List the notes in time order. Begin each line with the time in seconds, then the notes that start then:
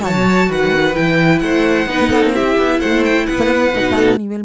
0.00 F#3 F#4 C#5 A5
0.49 D#3 B4 F#5
0.95 E3 E4 G5
1.39 A3 C5 F#5
1.86 B3 D#4 B4
2.10 C4 A4
2.33 E4 G4 E5
2.57 B3
2.79 A3 C5 F#5
3.04 G5
3.26 B3 B4 F#5
3.72 B2 D#4
3.95 A4